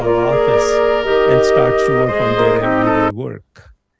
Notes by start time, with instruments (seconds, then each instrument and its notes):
0.00 bassoon A#3, clarinet F4, oboe A#4, flute D5
0.29 clarinet G#4
1.03 bassoon D#3, clarinet G4, flute D#5
2.07 bassoon G#3, clarinet G#4, oboe C5
2.36 bassoon A#3
2.61 bassoon C4, clarinet D#4, oboe G4
2.85 oboe A4